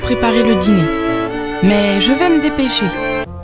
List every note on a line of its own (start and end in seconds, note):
0.00 0.66 B3
0.00 0.64 F#4
0.00 0.65 B4
0.00 0.64 D5
0.64 1.30 C#4
0.64 1.29 E4
0.64 2.62 A4
0.64 1.29 E5
1.29 2.60 D4
1.29 3.24 D4
1.29 2.59 F#5
2.59 2.92 A#3
2.59 2.92 A#4
2.59 3.24 G5
2.92 3.24 A3
2.92 3.24 C5